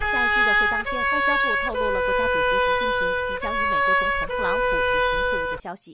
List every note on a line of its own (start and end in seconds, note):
0.00 0.84 G#4
0.85 1.71 C#5
1.73 3.41 B4
3.41 4.26 C#5
4.28 5.57 B4